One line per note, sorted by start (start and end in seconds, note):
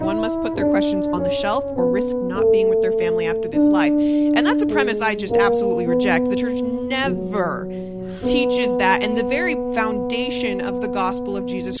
0.00 0.57 E4
0.58 1.17 D4
1.17 1.75 C#4
1.75 2.34 B3
2.35 3.52 A3
3.52 4.68 D4
4.68 5.27 G#3
5.29 5.85 A#3
5.85 7.03 B3
7.04 8.21 F#3
8.22 11.75 B3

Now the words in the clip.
One must put their questions on the shelf or risk not being with their family after this life. And that's a premise I just absolutely reject. The church never teaches that, and the very foundation of the gospel of Jesus